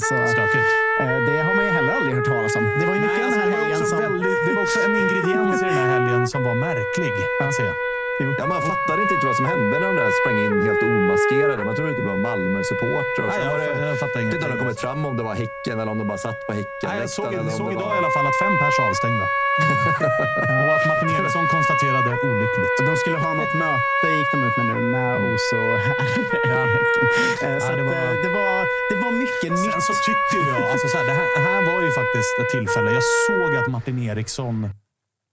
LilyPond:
\new Staff \with { instrumentName = "trumpet" } { \time 4/4 \tempo 4 = 57 a'4 ais'4 gis'2 | ais'4 fis'4 b'2 | cis''4 b'4 gis'4 b'4~ | b'2 cis''2~ |
cis''4 c''4 cis''4 dis''4 | cis''4 b'4 cis''4. b'8~ | b'4 ais'4 b'2 | cis''4 b'2 ais'4 | }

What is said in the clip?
Så, Stökigt. eh, det har man ju heller aldrig hört talas om. Det var ju mycket Nej, av den alltså, här det, var också som... väldigt, det var också en ingrediens i den här helgen som var märklig att se. Jo. Ja, man fattade inte riktigt vad som hände när de där sprang in helt omaskerade. Man trodde att det var Malmö-supportrar. Och Nej, sen jag var det, jag fattar om det ingenting, kommit fram om det var Häcken eller om de bara satt på Häcken. Nej, jag såg, jag såg idag i alla fall att fem pers avstängda. Och att Martin Eriksson konstaterade olyckligt. De skulle ha något möte, gick de ut med nu, med Oso här i Ja. Eh, Så det det, var- var... Det, var, det var mycket Sen nytt. så tycker jag, alltså så här, det här, här var ju faktiskt ett tillfälle. Jag såg att Martin Eriksson,